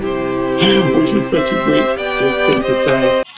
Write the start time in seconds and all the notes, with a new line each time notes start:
0.00 C3 E4 G4 C5
1.30 C4 G4 C5 E5
1.96 B3 D5 G5
2.60 C4 C5 D#5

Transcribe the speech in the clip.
which was such a great thing to say,